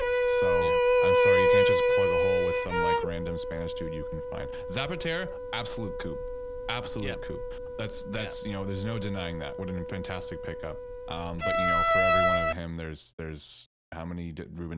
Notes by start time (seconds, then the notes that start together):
0.00 B4
2.69 A#4
3.03 B4
11.40 E5